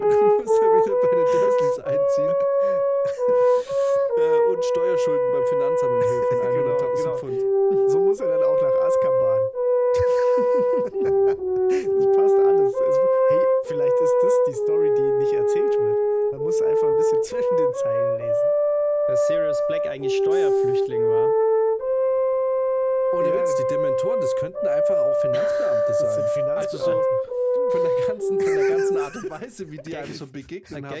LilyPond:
\new Staff \with { instrumentName = "horn" } { \time 4/4 \tempo 4 = 66 gis'8 a'8 b'4 cis''4. b'8 | cis''8 ais'8 b'2. | g'4 c''4. b'4. | g'8 fis'8 g'4 c''4 b'4 |
gis'2 a'4 b'8 cis''8 | d''2 g'4 a'4 | c''2. d''4~ | d''4. c''8 b'4 g'4 | }